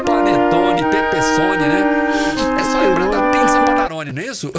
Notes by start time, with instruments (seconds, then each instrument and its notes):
0.00 bassoon D4, clarinet F4, flute F5
0.07 oboe A#4
0.78 clarinet D#4, bassoon D#4, flute G5
1.58 bassoon D4
2.35 bassoon C4, oboe C5, flute G#5
3.09 bassoon B3, clarinet D4, oboe D5, flute G5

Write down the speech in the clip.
Panetone, Pepessone, né? É só lembrar da pizza Panarone, não é isso?